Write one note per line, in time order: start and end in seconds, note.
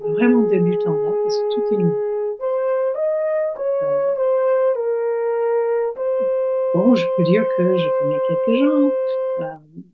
0.00 2.39 G#4
2.39 2.95 C5
2.95 3.55 D#5
3.56 4.16 C#5
4.16 4.75 C5
4.75 5.95 A#4
5.96 9.56 C5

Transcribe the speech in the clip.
vraiment débutant là parce que tout est nouveau. Euh, bon, je peux dire que je connais quelques gens. Euh,